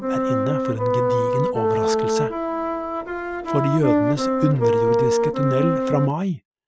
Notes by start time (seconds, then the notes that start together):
0.00 C4
0.77 B3
1.53 A3
2.29 E4
3.05 F4
3.44 E4
3.81 D4
4.16 C4
4.59 A#3
5.32 C4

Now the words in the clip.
er inne for en gedigen overraskelse. For jødenes underjordiske tunnel fra Mai,